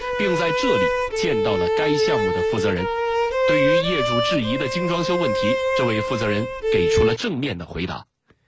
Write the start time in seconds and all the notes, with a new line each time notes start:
0.00 B4
1.10 A4
2.76 A#4
3.31 C5
3.83 D5
4.43 C5
6.61 A4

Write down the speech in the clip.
并在这里见到了该项目的负责人。对于业主质疑的精装修问题，这位负责人给出了正面的回答。